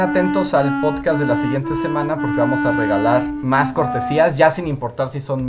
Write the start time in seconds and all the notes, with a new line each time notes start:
0.00 D4
0.50 C#4
1.07 D4
1.60 E4
2.13 D4
3.46 C4
3.72 B3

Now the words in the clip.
atentos al podcast de la siguiente semana porque vamos a regalar más cortesías, ya sin importar si son